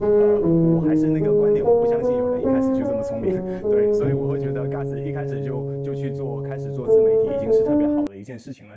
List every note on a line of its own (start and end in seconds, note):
0.01 0.41 G#3
0.42 0.81 E3
0.81 1.19 D#3
1.19 1.60 G#3
1.63 2.01 A#3
2.01 2.41 B3
2.43 2.81 C4
2.81 3.21 C#4
3.23 3.62 F#3
3.62 4.02 G#3
4.03 6.85 C#3
6.86 7.26 A3
7.26 7.46 C#4
7.46 7.65 A3
7.65 8.06 D4